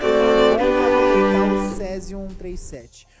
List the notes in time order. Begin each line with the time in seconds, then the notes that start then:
0.00 A3 C4 F#4 D5
0.58 B3 D4 G4 B4
1.12 G3